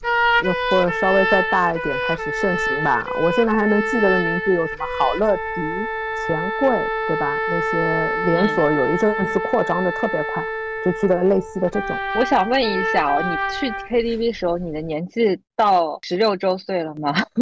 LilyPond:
\new Staff \with { instrumentName = "oboe" } { \time 4/4 \tempo 4 = 138 ais'4 b'4 a'2 | b'4 a'2 b'4 | a'2. b'4 | a'1~ |
a'1~ | a'1~ | a'2. g'4~ | g'4 a'4 g'2 | }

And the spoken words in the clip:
或者稍微再大一点开始盛行吧。我现在还能记得的名字有什么好乐迪、钱柜，对吧？那些连锁有一阵子扩张的特别快。就去的类似的这种，我想问一下哦，你去 KTV 时候，你的年纪到十六周岁了吗？